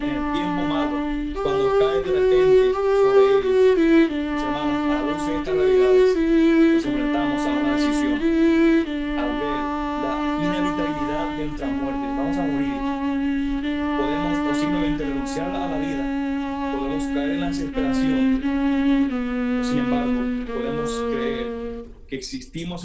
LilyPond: \new Staff \with { instrumentName = "viola" } { \time 4/4 \tempo 4 = 88 d'2 g'4 fis'4 | g'4 fis'8 e'8 d'2 | fis'4 e'4 d'2 | e'4 d'2.~ |
d'4 cis'2. | d'2 cis'2~ | cis'2 c'4 cis'4 | b2 ais2 | }